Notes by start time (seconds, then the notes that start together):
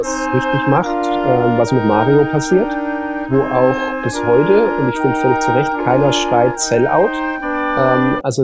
0.00 C4 D#4 C5 G#5
0.81 D4 F4 A#4 F5
1.64 D#4 G5
2.48 D4
3.28 C4 C5 G#5
4.10 D4 F4 A#4
4.91 D#4
4.97 G5
5.72 D4 F4 G#5
6.55 D#4 G5
6.97 C5
7.39 B3 D4 D5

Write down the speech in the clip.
es richtig macht, ähm, was mit Mario passiert wo auch bis heute, und ich finde völlig zu Recht, keiner schreit Sellout. Ähm, also